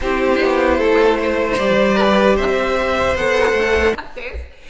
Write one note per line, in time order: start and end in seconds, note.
0.01 0.40 C4
0.01 1.59 E4
0.01 0.78 G4
0.01 1.57 C5
0.40 0.79 B3
0.78 1.58 A3
0.78 1.17 A4
1.19 1.98 C5
1.57 2.37 G3
1.57 3.17 G4
1.57 2.36 D5
1.98 2.35 B4
2.35 3.14 C4
2.35 3.93 C5
2.35 3.16 E5
3.14 3.53 B3
3.14 3.95 A4
3.14 3.95 F#5
3.53 3.93 A3